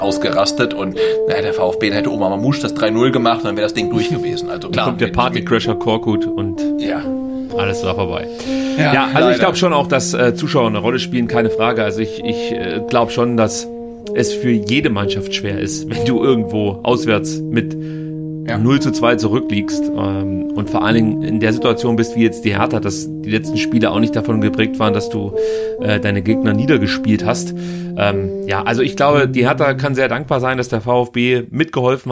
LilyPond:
\new Staff \with { instrumentName = "tuba" } { \time 4/4 \tempo 4 = 64 d'4 a4 d'4 e'4 | f'4 f4 f'8 e'8 d'8 c'8 | ais4 c'4 f2 | a4 ais2 gis4 |
g8 dis8 ais4 dis2 | dis'4 d'4 dis'4 ais4 | dis4 dis'8 d'8 c'8 ais8 a8 b8 | c'4 f4 g4 c4 | }